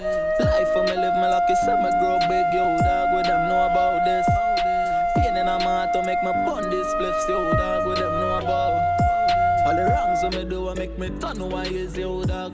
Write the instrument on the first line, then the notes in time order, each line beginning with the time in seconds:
flute
0.00 D#5
0.94 F5
6.54 D#5
8.43 F5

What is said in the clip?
Life for me live me lucky, say me grow big, yo dog. With them know about this. Pain in my heart to make me bun this spliffs, yo dog. With them know about. All the wrongs we me do, I make me turn wise, yo dog.